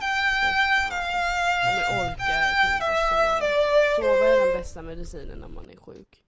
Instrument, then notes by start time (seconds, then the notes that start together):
violin
0.00 G5
0.90 F5
2.18 G5
2.80 E5
3.40 D5
4.01 C5